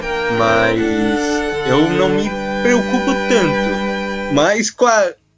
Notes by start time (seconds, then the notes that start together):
0.00 A#3 D4 A#4 G5
0.40 C4
0.76 D4 A4 F#5
1.52 D3
2.23 G3 B4 G5